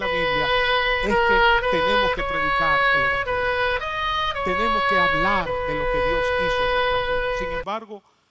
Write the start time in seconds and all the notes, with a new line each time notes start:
0.00 B4
1.09 A#4
1.61 B4
2.17 C#5
3.26 B4
3.79 D#5
4.34 C#5
5.45 B4